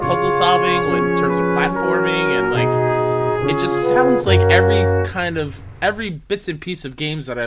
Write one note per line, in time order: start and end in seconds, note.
0.00 0.86 C#3
0.00 0.84 F4
0.00 1.72 G#4
0.00 1.28 C#5
0.84 1.70 F3
0.84 2.53 C#4
1.28 1.70 B4
1.70 2.54 F#3
1.70 3.41 F#4
1.70 2.56 A#4
2.54 3.38 B2
2.54 3.39 D#4
2.54 4.25 G#4
3.42 4.25 C#3
3.42 3.81 C#4
3.42 4.26 F4
3.81 4.23 B3
4.24 5.10 F#2
4.24 5.08 A#3
4.24 5.10 C#4
4.24 5.10 F#4